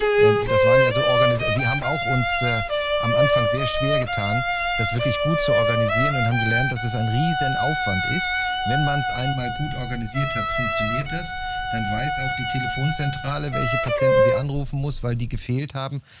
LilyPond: \new Staff \with { instrumentName = "violin" } { \time 4/4 \tempo 4 = 133 gis'4 c''4 d''4 dis''8 g''8 | f''2 d''2 | dis''4 f''2 d''4~ | d''4 e''8 f''8 g''4 fis''4~ |
fis''1~ | fis''2~ fis''8 e''4.~ | e''8 fis''2.~ fis''8~ | fis''2 e''8. d''16 c''4 | }